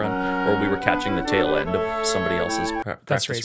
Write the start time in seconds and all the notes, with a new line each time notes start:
0.00 F#3 C#4 A#4 F#5
0.81 B3 D4 B4
1.04 C#4 E4
1.24 D4 F#4 A4
1.45 G4 B4
1.64 A3 A4 C#5 E5
2.44 E4 G5
2.66 A5
2.74 G5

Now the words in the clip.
run or we were catching the tail end of somebody else's pra- practice that's right